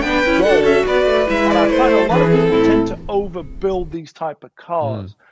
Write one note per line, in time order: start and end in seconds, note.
0.00 0.24 B3
0.00 0.24 D4
0.00 0.43 B4
0.00 0.41 G5
0.25 0.46 C#4
0.25 0.46 E4
0.41 1.26 F#4
0.41 0.84 A4
0.41 0.62 F#5
0.47 0.62 D4
0.62 0.83 C#4
0.62 0.85 E5
0.86 1.05 B3
0.86 1.88 B4
0.86 1.28 D5
1.05 1.26 A3
1.26 1.69 G#3
1.26 2.09 E4
1.26 1.49 E5
1.49 1.70 D5
1.69 2.09 A3
1.69 2.09 C5
1.88 2.09 A4
2.09 2.50 E3
2.09 2.30 D4
2.09 2.50 G#4
2.09 2.30 B4
2.30 2.92 C4
2.30 2.94 A4
2.50 2.92 A2
2.50 2.91 E4